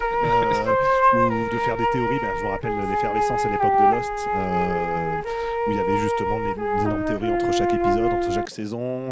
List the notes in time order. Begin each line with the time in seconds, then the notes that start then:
0.00 A#4
0.65 C5
1.29 A#4
2.62 G#4
3.59 G4
3.92 G#4
5.24 A#4
6.56 G#4
6.85 D#4
7.21 F4